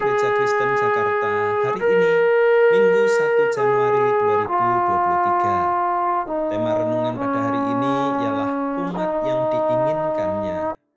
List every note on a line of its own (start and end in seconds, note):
0.00 1.79 G#4
1.79 3.56 A#4
3.56 4.46 G#4
4.48 6.26 F4
6.26 7.14 D#4
7.14 8.93 C#4
8.96 10.75 D#4